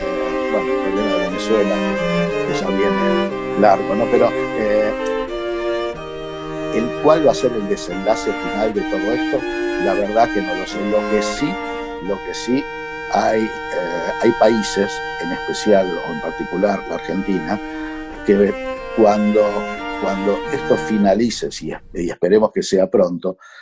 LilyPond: <<
  \new Staff \with { instrumentName = "violin" } { \time 4/4 \tempo 4 = 91 c''4. d''8 dis''4 d''8 dis''16 f''16 | d''4 c''2. | d''4 dis''2. | f''4~ f''16 g''4 gis''4 g''8.~ |
g''16 f''2 g''4.~ g''16~ | g''1~ | g''1~ | g''4 f''2 g''4 | }
  \new Staff \with { instrumentName = "violin" } { \time 4/4 g'2 c''2 | b'4 g'2~ g'8 a'8 | ais'1~ | ais'1~ |
ais'16 c''4 ais'2~ ais'8.~ | ais'1~ | ais'1 | c''2 ais'2 | }
  \new Staff \with { instrumentName = "viola" } { \time 4/4 dis'4 d'4 dis'4 gis'4 | g'8 f'8 dis'2. | f'4 g'2. | d'4~ d'16 dis'4 f'4 dis'8.~ |
dis'4~ dis'16 d'4 dis'4.~ dis'16~ | dis'1~ | dis'1~ | dis'2 d'4 ais4 | }
  \new Staff \with { instrumentName = "cello" } { \time 4/4 c'4. ais8 gis8 g8 f8 d8 | g4 c2 c'4 | ais4 dis2. | ais4~ ais16 dis'4 d'4 dis'8.~ |
dis'16 gis4 ais4 dis4.~ dis16~ | dis1~ | dis2 dis'4. d'8 | c'8 ais8 gis4 ais4 dis4 | }
>>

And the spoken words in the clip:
bueno, el problema de Venezuela, que, que ya viene largo, ¿no? Pero el cuál va a ser el desenlace final de todo esto, la verdad que no lo sé. Lo que sí, lo que sí hay, eh, hay países, en especial o en particular la Argentina, que cuando, cuando esto finalice, y esperemos que sea pronto,